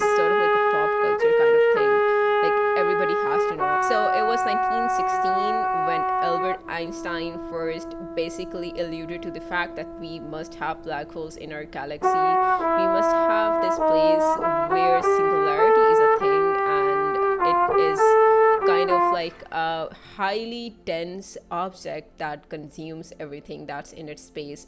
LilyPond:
\new Staff \with { instrumentName = "trombone" } { \time 4/4 \tempo 4 = 100 gis'2 ais'4 gis'4~ | gis'2 fis'2~ | fis'2. e'4~ | e'1~ |
e'1 | fis'4 e'2 dis'4 | e'8 fis'8 g'4 a'4 g'4~ | g'4 f'8 g'8 a'4 g'8 f'8 | }